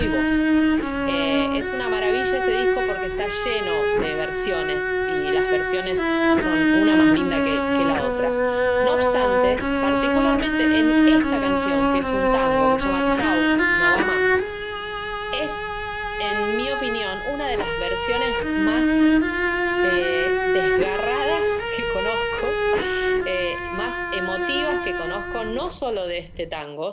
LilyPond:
\new Staff \with { instrumentName = "cello" } { \time 4/4 \tempo 4 = 75 dis'4 cis'4 fis'2 | gis'4 fis'2~ fis'8 e'8 | dis'4 cis'4 b2 | cis'4 dis'4 cis'4 c'4 |
cis'8 dis'8 f'8 fis'8 gis'2~ | gis'2 ais'4 dis'4 | f'4 fis'4 gis'4 ais'4 | gis'8 fis'8 f'2. | }